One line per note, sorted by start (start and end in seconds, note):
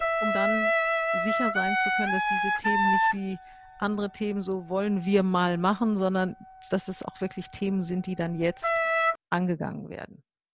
0.00 1.54 E5
1.54 2.06 F#5
2.06 2.58 G#5
2.63 3.15 A5
3.15 8.62 F#5
8.62 9.14 E5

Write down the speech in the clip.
um dann sicher sein zu können, dass diese Themen nicht wie andere Themen so wollen wir mal machen, sondern dass es auch wirklich Themen sind, die dann jetzt angegangen werden.